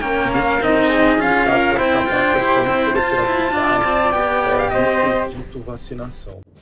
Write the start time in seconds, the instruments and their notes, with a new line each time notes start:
0.00 cello A#3 C#4, flute A#4, trumpet G5
0.33 trumpet F5
0.60 cello C4 D#4, trumpet D#5
0.89 flute G#4
1.17 cello C#4 F4, trumpet F5
1.49 flute F4, cello A#4
1.76 cello C4 E4, flute C5, trumpet G5
2.06 cello D4 F4
2.37 cello E4 G4
2.66 cello C4 E4
2.94 cello F4, trumpet A5
3.26 cello E4
3.51 cello D4, flute D5
3.83 cello C4
4.12 cello B3 G4, trumpet G5
4.58 trumpet F5
4.69 cello C4, flute C5, trumpet D#5